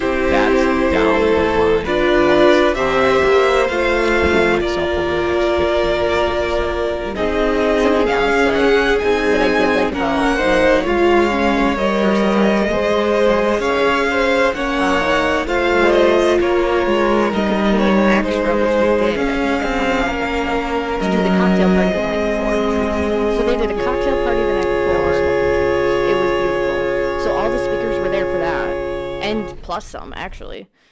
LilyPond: <<
  \new Staff \with { instrumentName = "violin" } { \time 4/4 \tempo 4 = 65 c''2 d''4 e''4 | f''4 d''2~ d''8. dis''16~ | dis''8. f''8 fis''8 gis''4 fis''4 f''16~ | f''8. dis''2 f''4 fis''16~ |
fis''8. f''8 dis''8 cis''4 dis''8 cis''8 c''16~ | c''8. f''2 dis''4~ dis''16~ | dis''4.~ dis''16 cis''2~ cis''16~ | cis''1 | }
  \new Staff \with { instrumentName = "violin" } { \time 4/4 g'4 a'4 b'4 c''4~ | c''4 ais'2~ ais'8. gis'16~ | gis'2~ gis'8. ais'8 c''8 cis''16~ | cis''4.~ cis''16 c''4 cis''8 c''8 cis''16~ |
cis''8. c''4 ais'2 gis'16~ | gis'4.~ gis'16 ais'2 gis'16~ | gis'1~ | gis'1 | }
  \new Staff \with { instrumentName = "viola" } { \time 4/4 e'2 f'4 g'4 | f'2.~ f'8. dis'16~ | dis'8. cis'4 dis'4 cis'8 dis'8 f'16~ | f'16 cis'8 ais'4 gis'2 cis'16~ |
cis'16 dis'8 f'2 dis'4~ dis'16~ | dis'8. cis'2. c'16~ | c'4.~ c'16 f'2~ f'16~ | f'1 | }
  \new Staff \with { instrumentName = "cello" } { \time 4/4 c'4 a4 d'4 c'8 ais8 | a4 ais2~ ais8. c'16~ | c'8. cis'4 c'4 ais4 gis16~ | gis8. g4 gis4 cis'4 ais16~ |
ais8. a4 ais8 gis8 g4 gis16~ | gis8. cis'8 c'8 ais4 fis4 gis16~ | gis4.~ gis16 cis2~ cis16~ | cis1 | }
>>